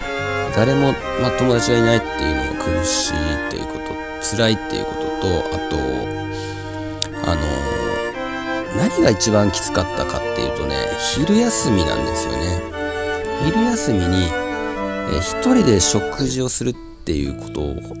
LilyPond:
<<
  \new Staff \with { instrumentName = "violin" } { \time 4/4 \tempo 4 = 118 f''4 g''4 dis''4 f''4 | g''4 gis''2 g''4~ | g''1~ | g''2 ais''2 |
g''4 a''2.~ | a''4 g''4 a''2~ | a''4 fis''4 a''4 fis''4~ | fis''4 e''2 fis''4 | }
  \new Staff \with { instrumentName = "violin" } { \time 4/4 cis''2 c''4 ais'4~ | ais'4 c''4 ais'2~ | ais'1~ | ais'2. d''4 |
c''2. d''4~ | d''2 cis''2~ | cis''4 a'2. | b'2 a'2 | }
  \new Staff \with { instrumentName = "cello" } { \time 4/4 gis'4 ais'4 g'4 f'4 | dis'2 f'4 dis'4~ | dis'1~ | dis'2 f'2 |
e'4 f'2.~ | f'4 ais'4 e'2~ | e'4 d'4 a4 d'4~ | d'2 cis'4 a4 | }
  \new Staff \with { instrumentName = "bassoon" } { \time 4/4 cis'8 c'8 ais4 c'4 d'4 | dis'4 c'4 d'4 dis'4~ | dis'4 dis2.~ | dis4 dis'4 d'4 ais4 |
c'4 f4 f'8 e'8 d'8 c'8 | ais2 a2~ | a4 d'4 cis'4 d'8 cis'8 | b8 a8 g4 a4 d4 | }
>>